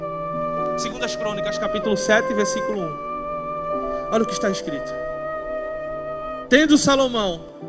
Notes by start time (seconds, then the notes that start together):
0.00 D5
0.95 D#5
1.83 C5
2.77 D5
4.64 D#5